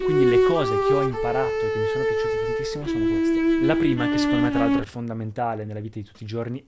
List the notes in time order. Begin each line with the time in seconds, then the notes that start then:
0.00 F#4
0.54 G4
1.13 A4
2.85 E4
3.97 D4
4.51 C#4